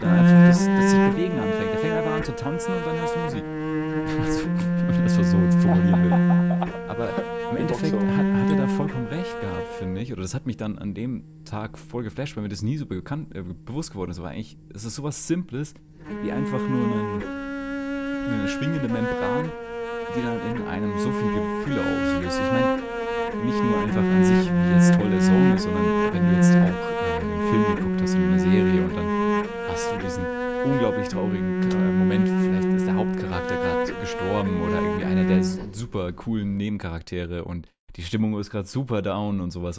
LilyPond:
\new Staff \with { instrumentName = "cello" } { \time 4/4 \tempo 4 = 54 f8 g8 a4 ais4 dis4 | f2 ais4 g4 | ais4 dis2.~ | dis2~ dis8 gis4 cis'8~ |
cis'4 b8 ais4 gis4 cis'8 | c'8 ais8 gis8 fis8 f8 fis8 gis8 f8 | ais8 gis8 fis4 gis8 ais8 b4 | fis2 b8 ais8 gis8 fis8 | }